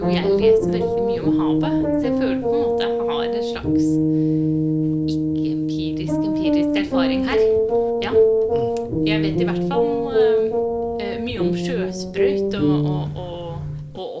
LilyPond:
\new Staff \with { instrumentName = "tuba" } { \time 4/4 \tempo 4 = 148 f8 g8 a8 f8 ais4 dis4 | dis'8 d'8 c'4 ais2~ | ais4 dis2.~ | dis2. dis'4 |
d'4 c'4 a4 ais4 | a4 ais4 dis4 f4 | ais4 a4 ais2 | f4 fis4 g4 d4 | }